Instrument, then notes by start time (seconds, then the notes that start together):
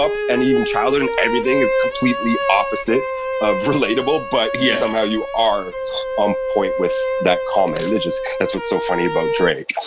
violin
0.01 G#4
0.97 A#4
1.43 C5
1.90 C#5
2.86 C5
3.82 C#5
5.71 C5
8.56 A#4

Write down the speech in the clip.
up and even childhood and everything is completely opposite of relatable. But Yeah. somehow you are on point with that comment. It's just that's what's so funny about Drake.